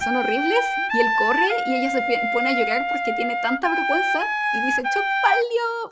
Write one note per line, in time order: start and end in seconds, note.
0.00 0.89 G5
0.89 1.49 A5
1.49 3.61 F5
3.63 4.19 G5
4.19 4.80 G#5
4.83 5.42 G5